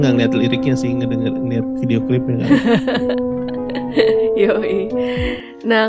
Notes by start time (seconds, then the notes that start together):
0.00 C4
2.96 B3
3.93 A3
4.90 B3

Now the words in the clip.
nggak ngeliat liriknya sih ngedenger ngeliat video klipnya kan Yoi. Nah,